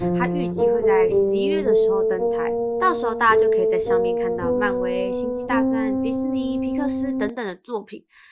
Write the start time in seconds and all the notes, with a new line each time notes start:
0.00 F3
0.57 A#3
0.81 A3
1.10 G3
1.64 A3
2.18 A#3
3.29 A3
3.86 A#3
4.41 B3
5.48 C4